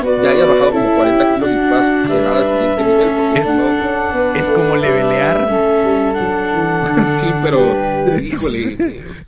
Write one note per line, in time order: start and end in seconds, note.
0.00 0.68 B3
0.00 0.71 F#4
0.00 0.71 B4
0.00 0.73 D5
0.71 1.39 C#4
0.71 1.39 E4
0.71 1.02 A4
0.71 1.42 E5
1.02 1.37 G4
1.38 2.07 D4
1.38 2.77 D4
1.38 2.06 F#4
1.38 2.07 F#5
2.07 2.75 G3
2.07 2.76 B4
2.07 3.44 E5
2.76 3.44 A3
2.76 3.42 C#4
2.76 4.12 A4
3.42 5.46 D4
3.42 3.78 D4
3.42 4.80 F#5
3.81 4.12 C#4
4.12 4.46 B3
4.12 5.50 B4
4.46 4.80 A3
4.80 5.49 G3
4.80 6.13 E5
5.48 5.83 A3
5.48 6.14 C#4
5.48 7.54 A4
5.83 6.17 G3
6.13 6.53 F#3
6.13 8.18 D4
6.13 7.50 F#5
6.53 6.85 E3
6.85 7.52 D3
7.52 8.20 G3
7.52 8.22 G4
7.52 8.22 B4